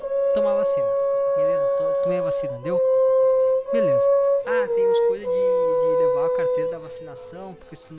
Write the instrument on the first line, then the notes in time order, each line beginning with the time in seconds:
horn
0.00 C#5
2.63 C5
3.65 C#5
4.45 B4
4.66 A#4
5.23 B4